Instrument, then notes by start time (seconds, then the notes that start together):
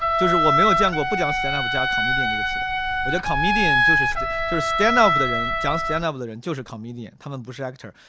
oboe
0.00 E5
0.91 F#5
3.23 G#5
4.15 E5